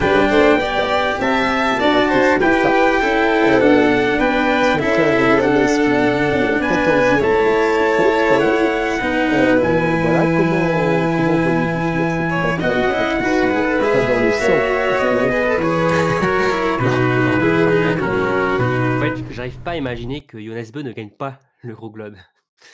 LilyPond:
<<
  \new Staff \with { instrumentName = "trumpet" } { \time 4/4 \tempo 4 = 100 g''2 a''2 | g''2 fis''4 g''4 | e''4 fis''2 gis''4 | a''2 fis''2 |
gis''1~ | gis''4 fis''2 e''4~ | e''4 dis''4 cis''2 | b'2 ais'4 b'4 | }
  \new Staff \with { instrumentName = "violin" } { \time 4/4 b'8 c''8 d''4 e''4 d''8 c''8 | b'4 a'2 b'4 | a'2. b'4 | cis''2. b'4~ |
b'1~ | b'8 cis''8 dis''4 b'2 | cis''4. b'4. ais'4 | fis'4 gis'4 fis'2 | }
  \new Staff \with { instrumentName = "cello" } { \time 4/4 d'4 g'2 fis'4 | g'4 e'4 d'2 | e'4 d'2. | e'2. dis'4 |
e'1~ | e'4 fis'8 e'8 fis'8 gis'16 a'16 gis'4 | fis'4. gis'16 a'16 gis'4 fis'8 e'8 | dis'4 e'8 dis'8 cis'4 dis'4 | }
  \new Staff \with { instrumentName = "tuba" } { \time 4/4 g8 a8 b4 c'4 d'4 | e'4 cis'4 d'4 b4 | cis'4 d'4. cis'8 b4 | a2. b4 |
e1~ | e4 b8 cis'8 dis'4 gis4 | ais4 b4 e4 fis4 | b,4 e4 fis4 b,4 | }
>>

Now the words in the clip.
erreurs sur la Mastard pour ceux qui, auraient raté ça. Euh, son frère Johannes finit lui euh, 14e avec six fautes quand même. Euh, voilà, comment, comment voyez-vous finir cette bataille fratricide? Pas dans le sang, espérons. non, on l'espère quand même, mais en fait, j'arrive pas à imaginer que Jonas Beu ne gagne pas le gros globe.